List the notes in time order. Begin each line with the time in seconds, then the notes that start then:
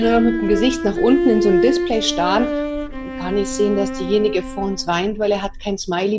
0.00 E4
0.94 F4
1.91 D4
2.90 C4